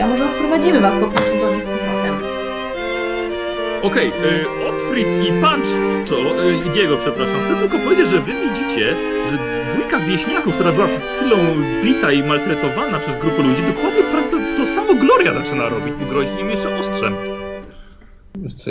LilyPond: <<
  \new Staff \with { instrumentName = "violin" } { \time 4/4 \tempo 4 = 109 dis''4 d''4 c''4 d''4 | dis''4 f''4 d''4 dis''8 d''8 | c''2 ais'4 c''4 | d''4 e''4 f''4 g''4 |
gis''2 g''4 f''8 dis''8 | g''4 a''8 g''8 f''2 | e''4 f''4 g''4 fis''4~ | fis''4 d''2. | }
  \new Staff \with { instrumentName = "violin" } { \time 4/4 c''4 b'4 c''4 b'4 | c''2 ais'2~ | ais'4 a'4 g'4 f'4~ | f'4 g'4 gis'4 ais'4 |
gis'4 ais'2 c''4 | d''4 a'2.~ | a'1~ | a'4 b'2. | }
  \new Staff \with { instrumentName = "viola" } { \time 4/4 g'4. f'8 dis'4 g'4~ | g'4 f'2 dis'8 f'8 | g'4 f'4 d'4 c'4 | ais2 c'4 cis'4 |
dis'4 ais4 dis'8 d'8 c'4 | g'8 f'8 e'4 d'2 | cis'4 d'4 e'4 d'4~ | d'2 g'2 | }
  \new Staff \with { instrumentName = "cello" } { \time 4/4 c'4 g4 gis4 g4 | c'4 a4 ais8 a8 g8 f8 | dis4 f4 g4 a4 | ais4 g4 gis4 ais4 |
c'4 d'4 dis'4 a4 | b4 cis'4 d'2 | a4 b4 cis'4 d'4 | d4 g2. | }
>>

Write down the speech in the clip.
A może odprowadzimy was po prostu do nich z powrotem. Okej, okay, Otfrid i Pancho, y, Diego, przepraszam, chcę tylko powiedzieć, że wy widzicie, że dwójka wieśniaków, która była przed chwilą bita i maltretowana przez grupę ludzi, dokładnie prawda, to samo Gloria zaczyna robić, bo grozi im jeszcze ostrzem. Wiesz co,